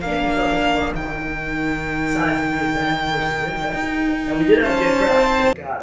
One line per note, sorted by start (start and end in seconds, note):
0.00 0.92 A#3
0.00 0.93 D4
0.00 4.62 A#4
0.00 0.92 F5
0.93 3.72 D#3
0.93 5.53 D#4
0.93 4.63 G5
3.73 4.62 D#4
4.62 5.07 C#4
4.62 5.53 C5
4.62 5.53 A5
5.07 5.53 C4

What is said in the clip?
can be focused a lot on size of the event versus impact of the event. Now we did have a good crowd, thank God.